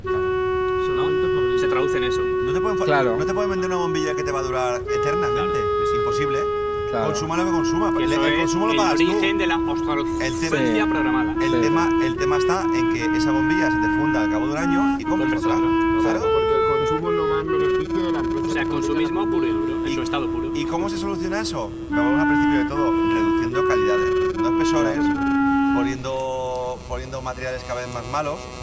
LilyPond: \new Staff \with { instrumentName = "clarinet" } { \time 4/4 \tempo 4 = 74 fis'1~ | fis'2 gis'2~ | gis'4 e'2.~ | e'4 dis'4 e'4 fis'8 e'8 |
dis'2 cis'8 dis'8 e'4 | a'4 gis'8 fis'8 e'2~ | e'2. d'4 | e'4 fis'4 e'8. d'16 cis'4 | }